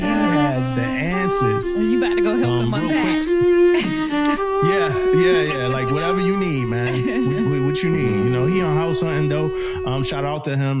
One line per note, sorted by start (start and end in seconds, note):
0.01 0.53 D4
0.53 1.07 C4
1.11 1.62 G4
1.62 2.71 F4
2.75 3.26 D#4
3.26 3.81 F4
3.84 4.09 D#4
4.09 4.36 D4
4.36 4.90 G4
4.90 5.44 F#4
5.47 6.56 G4
6.56 10.37 F#4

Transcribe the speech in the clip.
He has the answers. You about to go help um, him unpack. Yeah, yeah, yeah. Like whatever you need, man. What, what, you need. You know, he on house hunting though. Um, shout out to him.